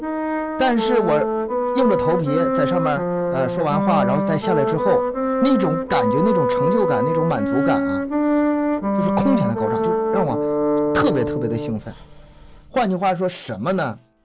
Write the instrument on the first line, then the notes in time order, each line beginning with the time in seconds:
bassoon
0.00 D#4
0.76 A3
1.47 B3
2.24 C4
2.94 F3
3.68 G3
4.40 A3
4.75 B3
5.12 C4
5.88 B3
7.34 C#4
8.09 D4
8.81 G3
9.53 A3
10.27 D3